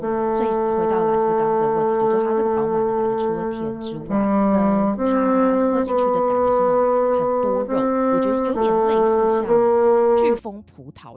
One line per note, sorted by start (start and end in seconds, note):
0.00 4.03 A3
4.09 4.96 G3
4.96 5.86 C4
5.86 7.65 B3
7.66 8.54 C4
8.54 9.44 A3
9.46 10.36 A#3